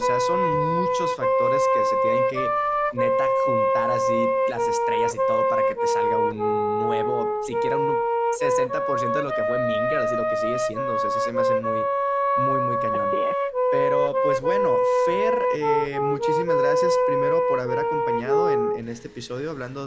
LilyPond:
\new Staff \with { instrumentName = "saxophone" } { \time 4/4 \tempo 4 = 102 b'2 c''2 | d''4 c''2~ c''8. ais'16~ | ais'8. c''4 ais'4 gis'4~ gis'16~ | gis'8. ais'4. b'8 cis''4 dis''16~ |
dis''2~ dis''16 cis''4 c''8 cis''16~ | cis''2. b'4 | c''8 b'2 a'8 gis'8 ais'8 | b'2 ais'4 gis'4 | }